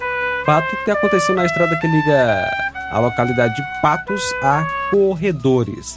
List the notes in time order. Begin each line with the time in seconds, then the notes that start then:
0.00 B4
0.44 C5
0.92 D5
1.36 E5
1.80 A5
2.27 G5
2.74 F#5
4.06 B4
4.52 C#5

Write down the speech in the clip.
Fato que aconteceu na estrada que liga a localidade de Patos a Corredores.